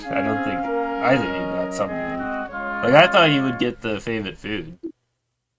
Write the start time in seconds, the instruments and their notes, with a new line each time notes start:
0.00 bassoon C#4, clarinet C#4, oboe G#4, flute F5
0.33 bassoon C4
0.62 bassoon A#3, oboe A#4
0.96 bassoon G#3
1.25 bassoon F#3, flute D#5
1.86 bassoon G#3, clarinet C4, oboe G#4
2.18 oboe F#4
2.46 bassoon C#3, clarinet G#3, oboe F4, flute C#5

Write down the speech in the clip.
I don't think either of you got some of them. Like I thought you would get the favorite food.